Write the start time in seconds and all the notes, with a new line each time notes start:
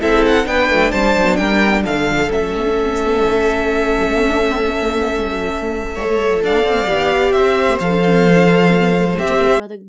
0.00 C4 E4 A4 E5
0.26 F#5
0.44 B3 D4 B4 G5
0.69 A3
0.91 G3 C5 A5
1.16 F#3
1.36 G3 A#4 G5
1.82 D3 A4 F5
2.27 A3 C#4 E5
5.95 A4 C#5
6.42 D4 D5 F5
6.63 C4
6.86 B3 G4
7.32 C4 C5 E5
7.79 F3 A4 F5
9.17 C4 G4 E5